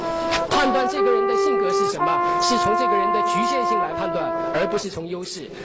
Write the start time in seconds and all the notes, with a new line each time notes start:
0.00 E4
0.51 F#4
0.95 G4
1.99 F4
3.89 E4